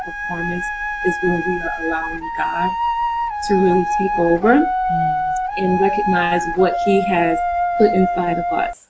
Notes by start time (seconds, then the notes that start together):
0.00 G#5
2.20 A#5
3.29 G#5
4.40 F#5
5.47 G#5
6.57 F5